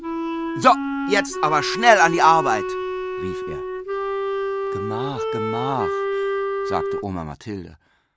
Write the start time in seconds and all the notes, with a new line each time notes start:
0.00 E4
0.64 C#4
1.29 F#4
3.85 G4
5.13 A4
5.76 G4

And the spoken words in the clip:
So, jetzt aber schnell an die Arbeit, rief er. Gemach, gemach, sagte Oma Mathilde.